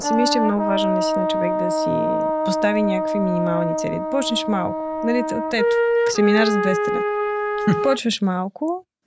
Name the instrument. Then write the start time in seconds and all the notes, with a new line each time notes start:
trombone
0.00 D4
0.56 D#4
5.56 A#4
6.14 G#4